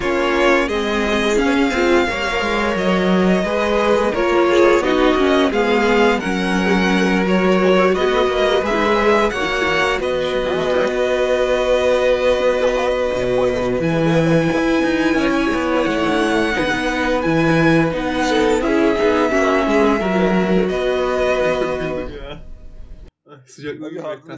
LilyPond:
<<
  \new Staff \with { instrumentName = "violin" } { \time 4/4 \tempo 4 = 87 cis''4 dis''4 f''2 | dis''2 cis''4 dis''4 | f''4 fis''4. cis''4 dis''8~ | dis''8 e''4 fis''4 dis''4.~ |
dis''1 | gis''2. fis''4~ | fis''4 gis''4 fis''4 e''4~ | e''2 dis''2 | }
  \new Staff \with { instrumentName = "violin" } { \time 4/4 f'4 gis'2 cis''4~ | cis''4 b'4 ais'8 gis'8 fis'4 | gis'4 ais'2~ ais'8 b'8~ | b'4. cis''4 b'4.~ |
b'1~ | b'2 cis''2 | b'2~ b'8 a'8 gis'4 | fis'8 gis'8 ais'4 b'2 | }
  \new Staff \with { instrumentName = "viola" } { \time 4/4 cis'4 c'4 cis'8 f'8 ais'4~ | ais'4 gis'4 f'4 dis'8 cis'8 | b4 cis'4. fis'4.~ | fis'8 gis'4 fis'2~ fis'8~ |
fis'1 | e'1 | dis'4 e'4 dis'4 e'8 dis'8 | cis'4 fis'2. | }
  \new Staff \with { instrumentName = "cello" } { \time 4/4 ais4 gis4 cis'8 c'8 ais8 gis8 | fis4 gis4 ais4 b8 ais8 | gis4 fis2~ fis8 b8 | ais8 gis4 ais4 b4.~ |
b2. b,4 | e4 e'8 dis'8 cis'8 b8 a4 | b4 e4 b4 cis'8 b8 | ais8 gis8 fis4 b2 | }
>>